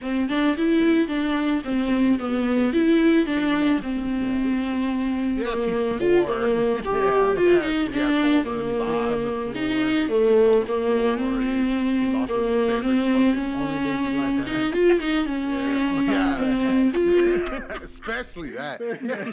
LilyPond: \new Staff \with { instrumentName = "viola" } { \time 4/4 \tempo 4 = 110 c'8 d'8 e'4 d'4 c'4 | b4 e'4 d'4 c'4~ | c'2 ais4 f'8 ais8~ | ais8 g'4 f'8 dis'8 d'4 ais8~ |
ais4. dis'4 a4 ais8~ | ais8 c'2 ais4 c'8~ | c'8 cis'2 dis'8 f'8 dis'8 | cis'2 c'4 f'4 | }